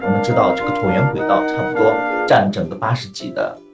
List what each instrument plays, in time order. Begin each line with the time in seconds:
0.00 tuba A#3, trombone D4, horn A#4, trumpet F5
0.28 tuba C4, trombone D#4
0.59 tuba D4, trombone F4
0.86 tuba A#3, trombone D4
1.15 tuba D#4, trombone D#4, trumpet F#5
1.72 tuba A#3, trombone D4, trumpet F5
2.06 horn G#4